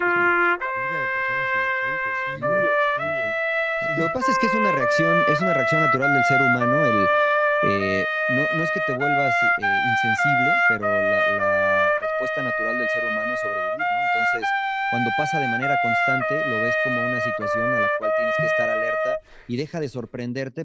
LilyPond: \new Staff \with { instrumentName = "trumpet" } { \time 4/4 \tempo 4 = 100 f'4 c''2. | d''4 e''2 c''4 | d''4 e''4 f''4 d''4~ | d''4 dis''2 f''4 |
g''4 f''4 dis''4 d''4 | dis''2. f''4 | g''2 f''4 dis''4~ | dis''4 d''4 dis''2 | }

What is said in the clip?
que, son la vida de personas inocentes. Sí, güey. Sí, güey. Lo que pasa es que es una reacción, es una reacción natural del ser humano. El, eh, no, no, es que te vuelvas eh, insensible, pero la, la, respuesta natural del ser humano es sobrevivir, ¿no? Entonces, cuando pasa de manera constante, lo ves como una situación a la cual tienes que estar alerta y deja de sorprenderte,